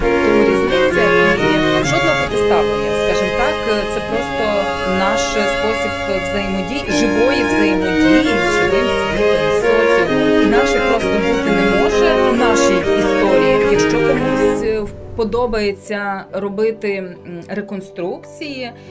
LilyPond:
<<
  \new Staff \with { instrumentName = "violin" } { \time 4/4 \tempo 4 = 131 ais'4. c''8 cis''4 dis''4 | f''4 dis''2.~ | dis''4 f''2.~ | f''2. gis''4~ |
gis''4 fis''4 f''4 dis''4~ | dis''4 cis''4 dis''4 f''4 | dis''8 f''16 fis''16 f''4 dis''4 cis''4 | dis''8 cis''8 c''4 ais'4 gis'4 | }
  \new Staff \with { instrumentName = "violin" } { \time 4/4 f'4 fis'4 gis'4 ais'8 c''8 | cis''4 c''2.~ | c''4 cis''2.~ | cis''2. ais'4~ |
ais'4. c''8 cis''2 | c''4 ais'4 gis'2 | ais'4 gis'4. fis'8 f'4 | dis'4. gis'4 g'8 dis'4 | }
  \new Staff \with { instrumentName = "cello" } { \time 4/4 cis'4. dis'8 f'4 fis'4 | gis'1~ | gis'1~ | gis'2. f'4~ |
f'4 dis'4 f'4 ais'4 | gis'4 f'4 dis'4 cis'8 c'8 | cis'2 c'4 cis'4 | ais4 c'8. cis'16 dis'8 ais8 c'4 | }
  \new Staff \with { instrumentName = "tuba" } { \time 4/4 ais8 gis8 fis4 f4 dis4 | cis4 gis2.~ | gis4 cis'2.~ | cis'2. d'4~ |
d'16 dis'4.~ dis'16 ais8 gis8 g4 | gis4 ais4 c'4 cis'4 | fis4 f8 fis8 gis4 ais4 | g4 gis4 dis4 gis4 | }
>>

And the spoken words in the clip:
тому різниця і жодного протиставлення, скажімо так, це просто наш спосіб взаємодії, живої взаємодії з живим світом, із соціумом. Інакше просто бути не може у нашій історії, якщо комусь е, подобається робити реконструкції